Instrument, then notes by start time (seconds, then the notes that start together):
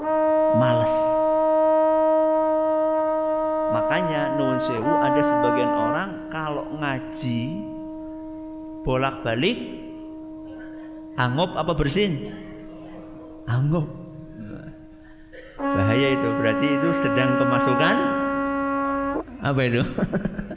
trombone
0.00 D#4
4.81 D4
5.99 D#4
15.58 C#4